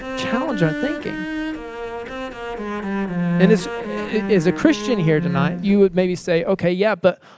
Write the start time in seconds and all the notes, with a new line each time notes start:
0.00 C4
0.49 D4
1.04 D#4
1.55 A#3
2.08 C4
2.31 A#3
2.57 G#3
2.83 G3
3.08 F3
3.59 A#3
3.84 G#3
4.10 G3
4.37 D#3
4.62 G#3
5.16 F3